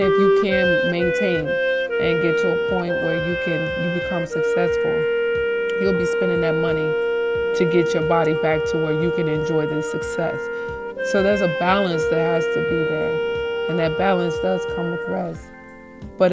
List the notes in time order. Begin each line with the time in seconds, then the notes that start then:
0.00 G4
0.47 C5
0.97 B4
1.44 C5
1.89 A#4
2.86 C5
4.29 A#4
10.95 C5
11.90 A#4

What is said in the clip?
if you can maintain and get to a point where you can you become successful you'll be spending that money to get your body back to where you can enjoy the success. So there's a balance that has to be there and that balance does come with rest. But